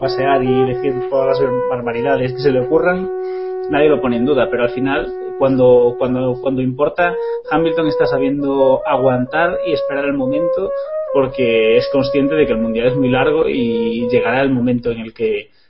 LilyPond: \new Staff \with { instrumentName = "horn" } { \time 4/4 \tempo 4 = 133 fis'4 g'8 fis'4 b'4. | ais'4 fis'2.~ | fis'1~ | fis'2.~ fis'8 ais'8~ |
ais'8 b'2 cis''4 dis''8~ | dis''8 cis''2 c''4 cis''8 | dis''8 c''8 cis''2.~ | cis''8 b'4. ais'4 b'4 | }